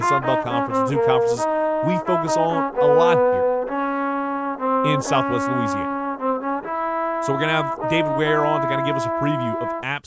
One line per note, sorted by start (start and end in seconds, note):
0.00 0.22 F4
0.23 0.46 D#4
0.49 0.69 C#4
0.69 0.92 C4
0.92 1.37 A#3
1.37 2.05 D#4
2.05 2.26 E4
2.26 2.49 D#4
2.49 2.72 C#4
2.75 3.67 B3
3.67 4.58 C#4
4.58 5.04 C4
5.05 6.18 C#4
6.18 6.40 C4
6.40 6.63 C#4
6.63 7.78 E4
7.80 8.24 D#4
8.24 9.84 E4